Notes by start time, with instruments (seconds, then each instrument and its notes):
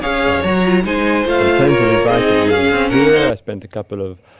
0.00 cello C#4, viola G#4, violin C#5 F5
0.43 cello F#3, viola F#4, violin A#5
0.65 viola F4
0.83 cello G#3, viola D#4, violin C5 G#5
1.24 cello A3, viola F4, violin F5
1.67 cello A#3, violin A#4 C#5
2.07 cello C4, viola D#4, violin G#4 D#5
2.49 cello C#4, viola C#4, violin F5
2.71 cello C4
2.88 cello A#3, violin A#4 F#5
3.13 viola D#4, violin C5